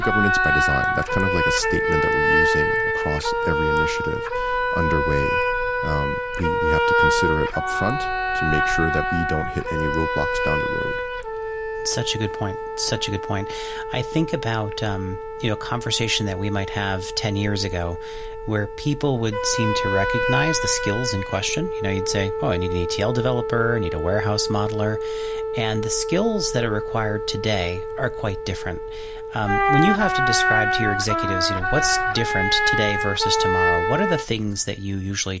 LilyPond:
\new Staff \with { instrumentName = "oboe" } { \time 4/4 \tempo 4 = 56 fis'4 b'8 a'4. ais'4 | b'2 ais'4 fis'4~ | fis'4 b'4. a'4.~ | a'1~ |
a'2 b'2 | a'1~ | a'2.~ a'8 g'8 | fis'4 e'8 fis'8 gis'4 a'4 | }